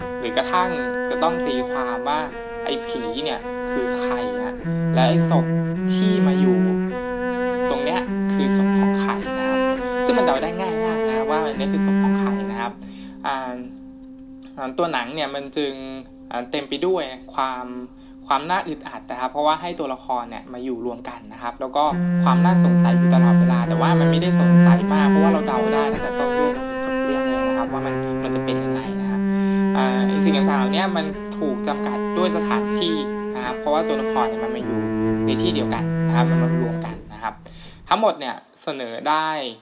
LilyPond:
\new Staff \with { instrumentName = "cello" } { \time 4/4 \tempo 4 = 52 b2 ais4 b4 | e4 fis4 b4 g4 | c'8 b8 a4 g4 c'4~ | c'1~ |
c'2. f4~ | f8 e8 f8 g8 a8 b8 c'4 | c4 g2 gis4~ | gis4 a4 a,4 e4 | }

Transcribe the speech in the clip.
หรือกระทั่งจะต้องตีความว่าไอ้ผีเนี่ยคือใครฮะและไอ้ศพที่มาอยู่ตรงเนี้ยคือศพของใครนะครับซึ่งมันเดาได้ง่ายมากนะว่าอันนี้คือศพของใครนะครับตัวหนังเนี่ยมันจึงเต็มไปด้วยความความน่าอึดอัดนะครับ เพราะว่าให้ตัวละครเนี่ยมาอยู่รวมกันนะครับ แล้วก็ความน่าสงสัยอยู่ตลอดเวลา แต่ว่ามันไม่ได้สงสัยมาก เพราะว่าเราเดาได้ตั้งแต่ต้นเรื่องจนถึงจบเรื่องเลยนะครับ ว่ามันมันจะเป็นยังไงนะครับสิ่งต่างๆเหล่านี้มันถูกจำกัดด้วยสถานที่นะครับเพราะว่าตัวละครเนี่ยมันมาอยู่ในที่เดียวกันนะครับมันมารวมกันนะครับทั้งหมดเนี่ยเสนอได้